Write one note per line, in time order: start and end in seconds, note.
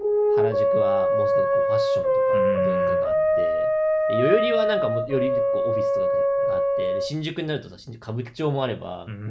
0.00 0.51 G#4
0.51 2.03 C#5
2.03 2.54 C5
2.54 3.04 C#5
3.04 5.08 D#5
5.09 7.12 C#5